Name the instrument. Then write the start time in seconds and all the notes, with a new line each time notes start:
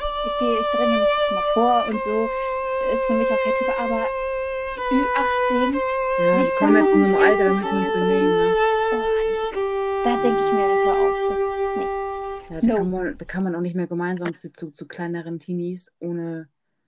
violin
0.00 D5
1.92 C5
4.77 B4
5.73 C5
6.67 G4
7.62 A4
9.54 G4